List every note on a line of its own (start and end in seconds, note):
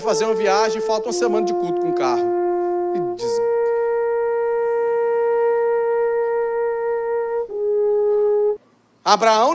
0.00 1.07 A4
1.07 3.19 F4
3.19 7.48 A#4
7.49 8.56 G#4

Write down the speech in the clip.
fazer uma viagem e falta uma semana de culto com o carro. E diz... Abraão